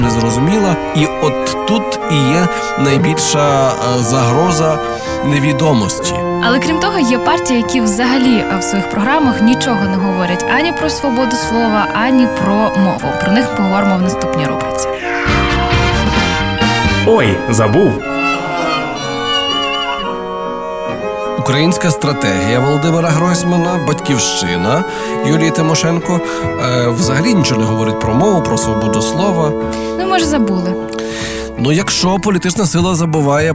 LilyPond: <<
  \new Staff \with { instrumentName = "violin" } { \time 4/4 \tempo 4 = 60 dis''2 f''4 g''4~ | g''2 a''2 | f''4 g''4 gis''4 g''4 | gis''4 g''8 f''8 dis''4 f''4 |
g''4 gis''4 f''4 fis''8 f''8 | dis''2 f''4 gis''4 | fis''4 cis''4 e''4 cis''4~ | cis''1 | }
  \new Staff \with { instrumentName = "saxophone" } { \time 4/4 ais'4 c''4 d''4 ais'4 | d''4 c''2. | ais'1 | c''4 d''4 c''4 ais'4~ |
ais'4 gis'2 cis''4~ | cis''4 c''4 cis''4. b'8 | a'2 b'4 a'4~ | a'1 | }
  \new Staff \with { instrumentName = "saxophone" } { \time 4/4 g'4. gis'4. g'4 | f'4 e'4 f'2~ | f'4 dis'4 d'4 dis'4~ | dis'4 d'4 g'4 f'4 |
dis'2 cis'8 dis'8 cis'4 | ais'4 gis'2 cis'4~ | cis'4 fis'4 e'2~ | e'1 | }
  \new Staff \with { instrumentName = "double bass" } { \time 4/4 dis'8 d'8 c'4 ais4 dis4 | ais4 c'4 f4 f'4 | d'4 c'4 ais4 dis'8 d'8 | c'4 b4 c'4 d'4 |
dis'4 c'4 cis'8 c'8 ais8 gis8 | fis4 gis4 cis'4 f4 | fis8 gis8 a4 gis4 a4~ | a1 | }
>>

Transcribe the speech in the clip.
не зрозуміла. І от тут і є найбільша е, загроза невідомості. Але крім того, є партії, які взагалі е, в своїх програмах нічого не говорять ані про свободу слова, ані про мову. Про них поговоримо в наступній рубриці. Ой, забув. Українська стратегія Володимира Гройсмана, батьківщина Юлії Тимошенко е, взагалі нічого не говорить про мову, про свободу слова. Ну, може, забули. Ну, якщо політична сила забуває